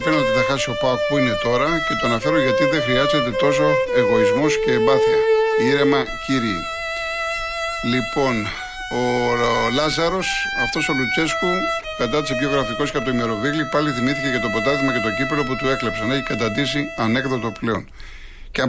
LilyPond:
\new Staff \with { instrumentName = "violin" } { \time 4/4 \tempo 4 = 109 c''4 d''2 e''4 | c''4 d''4 c''4 b'4 | a'2. e''4~ | e''2.~ e''8 fis''8~ |
fis''2~ fis''8 g''4 fis''8~ | fis''8 e''4 dis''2 e''8~ | e''1~ | e''1 | }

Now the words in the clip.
πέναλτι θα χάσει ο Πάοκ που είναι τώρα και το αναφέρω γιατί δεν χρειάζεται τόσο εγωισμός και εμπάθεια. Ήρεμα, κύριοι. Λοιπόν, Ο, ο Λάζαρος, αυτός ο Λουτσέσκου, κατάτησε πιο γραφικός και από το ημεροβίγλι, πάλι θυμήθηκε για το ποτάθημα και το κύπελο που του έκλεψαν. Έχει κατατήσει ανέκδοτο πλέον. Και αν